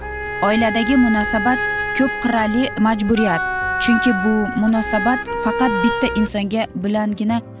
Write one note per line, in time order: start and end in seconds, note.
0.00 3.14 G#4
3.14 4.72 F#4
4.73 5.25 G#4
5.26 6.29 A#4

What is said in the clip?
Oiladagi munosabat ko'p qirrali majburiyat chunki bu munosabat faqat bitta insonga bilangina